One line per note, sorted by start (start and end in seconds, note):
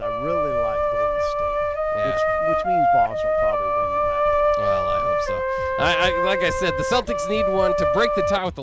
0.00 1.75 D5
1.75 2.63 D#5
2.63 3.07 F5
3.09 3.52 D#5
3.52 5.26 D5
5.26 7.03 C5
7.06 8.37 D5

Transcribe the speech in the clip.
I really like Golden State, Yeah. which which means Boston will probably win no matter what. Well, I hope so. I, I like I said, the Celtics need one to break the tie with the